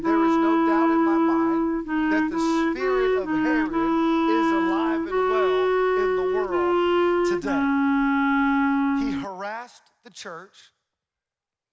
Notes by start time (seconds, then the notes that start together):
0.00 E4
1.84 D#4
2.29 E4
2.76 F#4
3.22 D#4
3.69 E4
5.07 F#4
6.48 F4
7.41 C#4